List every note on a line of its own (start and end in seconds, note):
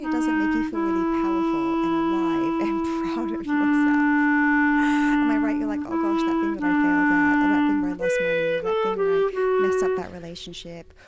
0.00 0.69 D#4
0.71 3.45 E4
3.45 5.86 D4
5.87 6.56 E4
6.57 7.95 D4
7.98 8.62 B4
8.62 8.96 A4
8.96 9.30 G4
9.32 10.01 F#4